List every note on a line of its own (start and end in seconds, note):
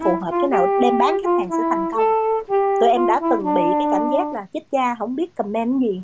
0.00 0.22 E4
0.28 0.49 F4
0.49 1.21 G4
1.21 1.45 F4
1.46 1.94 E4
1.94 2.43 A4
2.47 2.92 G4
2.92 3.16 F4
3.17 3.41 E4
3.41 4.37 D4